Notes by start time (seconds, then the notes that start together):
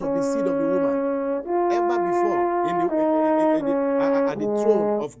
0.00 C#4
1.45 F4
2.89 D#4
3.60 C#4
4.35 G#3